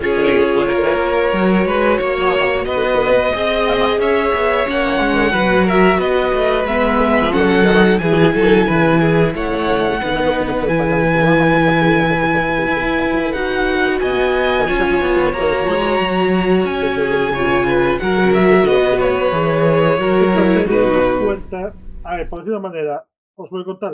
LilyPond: <<
  \new Staff \with { instrumentName = "violin" } { \time 4/4 \tempo 4 = 90 cis''1 | dis''2 e''4 fis''4~ | fis''8 e''8 dis''4 e''4 fis''4 | gis''2 fis''2 |
gis''1 | fis''4 gis''2 ais''4~ | ais''4 gis''2 fis''8 e''8 | dis''8 cis''2~ cis''8 b'4 | }
  \new Staff \with { instrumentName = "violin" } { \time 4/4 gis'4 ais'4. b'8 cis''4 | b'4 dis''4 cis''2 | b'8 ais'8 b'2 a'4 | gis'8 a'8 b'8 gis'8 cis''4 b'4~ |
b'1~ | b'4 dis''4 cis''2~ | cis''4. gis'8 cis''8 b'8 ais'4 | b'2 ais'4 fis'4 | }
  \new Staff \with { instrumentName = "viola" } { \time 4/4 f'2 fis'2~ | fis'4 gis'2 cis'4 | fis'2 b4 cis'8 dis'8 | e'2. dis'4 |
e'1 | fis'2 f'4 fis'4~ | fis'2 f'4 fis'4~ | fis'4 gis'4 fis'8 e'8 dis'4 | }
  \new Staff \with { instrumentName = "cello" } { \time 4/4 cis'4 ais4 fis8 gis8 ais4 | b4 c'4 cis'8 b8 ais8 gis8 | fis4 b8 a8 gis4 fis4 | e8 fis8 e4 a4 b4 |
e2. e'4 | dis'4 b4 cis'8 b8 ais8 gis8 | fis4 cis'4 cis4 fis4 | b4 e4 fis4 b,4 | }
>>